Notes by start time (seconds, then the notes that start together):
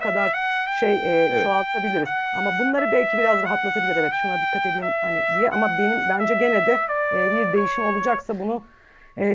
0.00 E5
0.33 F#5
0.66 G5
2.05 F#5
2.76 E5
3.45 F#5
4.12 G5
4.82 E5
5.51 F#5
6.19 E5
6.88 D5
7.55 C#5